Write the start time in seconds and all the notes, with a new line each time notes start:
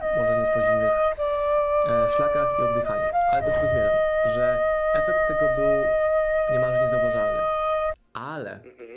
0.00 D#5
1.17 D5
2.83 D#5
3.12 F5
3.40 D#5